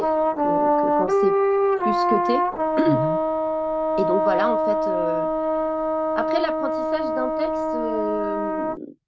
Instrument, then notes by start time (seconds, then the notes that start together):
trombone
0.00 D#4
0.35 D4
1.07 G4
1.79 F4
2.55 D#4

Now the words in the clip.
que, que quand c'est plus cuté. Mhm. Et donc voilà, en fait. euh, Après, l'apprentissage d'un texte, euh,